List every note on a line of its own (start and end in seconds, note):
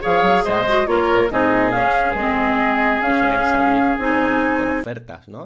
0.00 0.22 F3
0.00 0.64 G#4
0.00 0.44 C#5
0.00 0.44 F5
0.22 0.43 F#3
0.44 0.87 G#3
0.44 0.87 C5
0.44 0.87 D#5
0.67 0.86 F#4
0.86 1.30 A#3
0.86 1.29 F4
0.86 1.32 A#4
0.86 1.29 C#5
1.30 1.72 C4
1.30 1.72 D#4
1.30 4.84 G#4
1.30 1.71 D#5
1.71 2.14 C#4
1.71 2.15 C#4
1.71 2.14 F5
2.14 3.00 G#3
2.14 3.03 C4
2.14 3.01 D#5
3.01 3.97 C#4
3.01 3.99 C#4
3.01 3.97 F5
3.98 4.84 C4
3.98 4.84 D#4
3.98 4.84 G#5